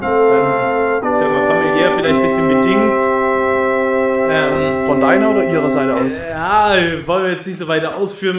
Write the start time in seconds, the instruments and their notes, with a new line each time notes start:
0.00 tuba A3, trombone C4, horn A4, trumpet F5
1.01 tuba B3, trombone D4, horn G4, trumpet D5
2.03 trombone C4, tuba C4, trumpet E5